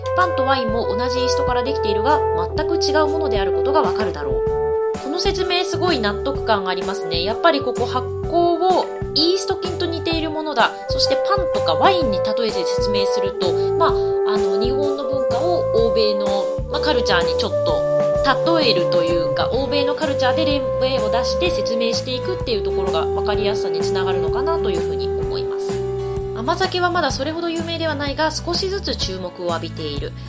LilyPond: \new Staff \with { instrumentName = "horn" } { \time 4/4 \tempo 4 = 72 c''4 b'4 a'4 g'4~ | g'4 a'4 g'2~ | g'1~ | g'4 c''2 b'4 |
g'2 c''2 | b'4 d''4 c''4. b'8 | c''2~ c''8 b'8 g'4~ | g'1 | }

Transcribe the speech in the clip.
パンとワインも同じイーストからできているが全く違うものであることがわかるだろう。この説明すごい納得感がありますね。やっぱりここ発酵をイースト菌と似ているものだ。そしてパンとかワインに例えて説明すると、まあ、あの日本の文化を欧米の、まあ、カルチャーにちょっと例えるというか欧米のカルチャーで例を出して説明していくっていうところが分かりやすさにつながるのかなというふうに思います。甘酒はまだそれほど有名ではないが少しずつ注目を浴びている。